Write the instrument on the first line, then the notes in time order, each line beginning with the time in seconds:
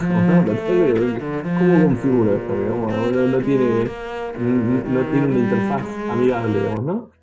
cello
0.00 F3
0.47 A3
0.98 A#3
1.19 D3
1.43 F3
1.92 A#2
2.90 C4
3.14 A#3
3.42 G#3
3.86 A#3
4.36 A#2
4.84 D#3
5.29 G3
5.80 G#3
6.29 A#3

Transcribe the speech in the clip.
¿no? Lo tengo digo, ¿cómo configuro esto? No, tiene, no tiene una interfaz amigable, digamos, ¿no?